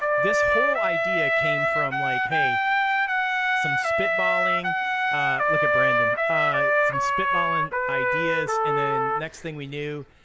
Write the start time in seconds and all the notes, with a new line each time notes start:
0.00 D5
0.74 E5
1.91 F#5
2.30 G5
3.08 F#5
3.84 E5
4.63 F#5
5.38 D5
6.16 E5
6.52 D5
6.92 C#5
7.71 B4
8.47 A4